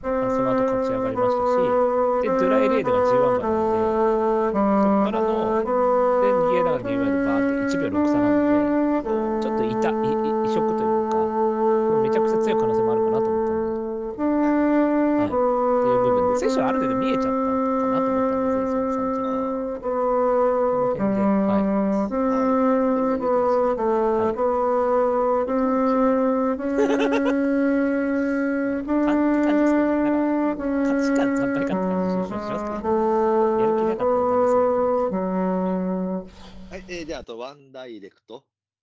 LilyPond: \new Staff \with { instrumentName = "bassoon" } { \time 4/4 \tempo 4 = 53 c'4 b4 c'8 b8 a4 | g8 a8 b4 cis'4 d'4 | a1~ | a8 d'4 b4 c'4.~ |
c'4. b4 g4 c'8~ | c'8 b8 a8 b4 c'4 cis'8~ | cis'4. d'4. cis'4 | fis8 gis8 a4 b4 fis4 | }